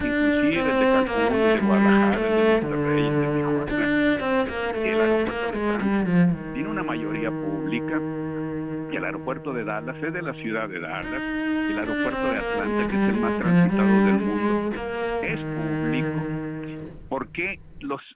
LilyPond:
\new Staff \with { instrumentName = "cello" } { \time 4/4 \tempo 4 = 114 d'4 c'4 ais8 a8 g4 | a4 d2 d'4 | c'8 ais8 a4 ais8 gis8 g8 f8 | dis1~ |
dis1~ | dis4 dis'4. d'8 c'8 ais8 | gis8 g8 gis8 f8 g4 gis4 | ais4 dis2. | }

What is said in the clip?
inclusive el de Cancún, el de Guadalajara, el de Monterrey, el de Tijuana. El aeropuerto de Frankfurt tiene una mayoría pública. El aeropuerto de Dallas es de la ciudad de Dallas. El aeropuerto de Atlanta, que es el más transitado del mundo, es público. ¿Por qué, los,